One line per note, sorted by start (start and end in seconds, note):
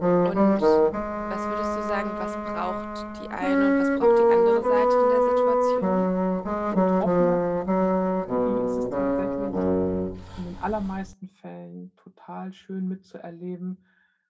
0.00 0.31 F3
0.34 0.59 G3
0.59 0.90 D#3
0.92 3.37 G#3
3.40 3.99 C#4
3.99 4.61 A#3
4.61 5.81 B3
5.81 6.42 F#3
6.44 6.75 G#3
6.75 7.04 F#3
7.04 7.65 F3
7.66 8.26 F#3
8.26 8.87 B2
8.89 9.51 C#3
9.52 10.13 F#2